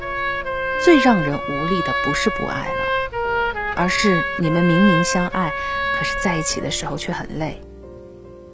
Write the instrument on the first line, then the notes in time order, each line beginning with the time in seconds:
oboe
0.00 C#5
0.44 C5
1.31 C#5
2.64 C5
3.12 A#4
3.54 G#4
3.76 C#5
4.42 C5
5.31 C#5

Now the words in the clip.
最让人无力的不是不爱了。而是你们明明相爱，可是在一起的时候却很累。